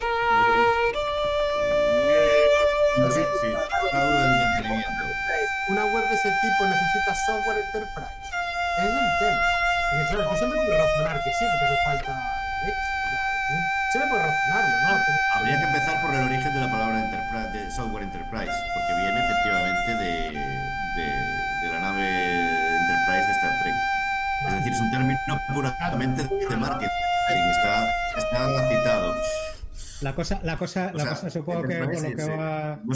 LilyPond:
\new Staff \with { instrumentName = "violin" } { \time 4/4 \tempo 4 = 65 ais'4 d''2. | f''4 g''2.~ | g''4 f''2 dis''4 | f''4 g''2.~ |
g''1 | f''2 g''2~ | g''1~ | g''4 f''4. dis''4. | }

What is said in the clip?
Mira, mira. Mantenimiento. Sí, sí, la duda del mantenimiento. Una web de ese tipo necesita software enterprise. Ese es el tema. Es que, claro, tú siempre puedes razonar que sí, que te hace falta la leche. Claro, siempre puedes razonarlo, ¿no? Habría que empezar por el origen de la palabra enterprise, de software enterprise, porque viene efectivamente de, de, de la nave Enterprise de Star Trek. Vale. Es decir, es un término puramente de marketing, está, está citado. La cosa, la cosa, O la sea, cosa supongo que por lo que va, no